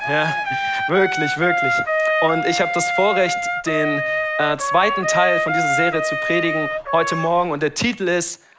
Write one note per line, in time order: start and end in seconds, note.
0.00 0.45 G#5
0.45 0.91 G5
0.93 1.38 F#5
1.40 1.85 F5
1.86 2.28 D#5
2.28 3.65 F5
3.65 4.56 D#5
4.58 5.02 C#5
5.02 5.47 D#5
5.47 5.92 F5
5.92 6.82 D#5
6.85 7.31 C#5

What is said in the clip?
Ja, wirklich, wirklich. Und ich habe das Vorrecht, den äh, zweiten Teil von dieser Serie zu predigen heute Morgen. Und der Titel ist,